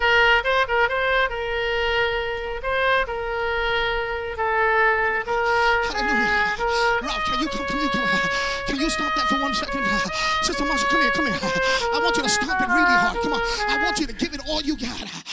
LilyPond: \new Staff \with { instrumentName = "oboe" } { \time 4/4 \tempo 4 = 137 ais'4 c''8 ais'8 c''4 ais'4~ | ais'2 c''4 ais'4~ | ais'2 a'2 | ais'4. gis'4. ais'4 |
dis''4 cis''2. | dis''2 cis''4 dis''4 | cis''2 c''4 ais'4 | gis'8 fis'8 f'4 ais'4 gis'4 | }